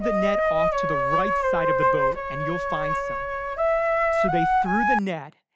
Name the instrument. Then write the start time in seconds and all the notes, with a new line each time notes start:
flute
0.00 D#5
0.71 C#5
1.42 C5
2.14 C#5
3.56 E5
4.28 F#5
4.65 G#5